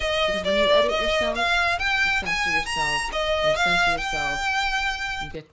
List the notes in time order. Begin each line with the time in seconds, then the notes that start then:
0.00 D#5
0.44 D5
0.88 D#5
1.35 F5
1.78 G5
2.25 G#5
2.65 A#5
3.12 D#5
3.56 F5
3.97 G5